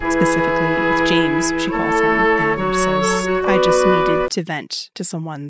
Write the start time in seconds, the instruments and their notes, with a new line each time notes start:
0.00 bassoon E3, clarinet E4, oboe G#4, flute B4
1.68 bassoon A3, oboe A4, flute C#5
2.56 bassoon F#3, clarinet F#4, oboe C#5
2.99 clarinet A4
3.23 clarinet F#4
3.42 bassoon B3, oboe B4, flute D5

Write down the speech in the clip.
Specifically with James, she calls him and says, I just needed to vent to someone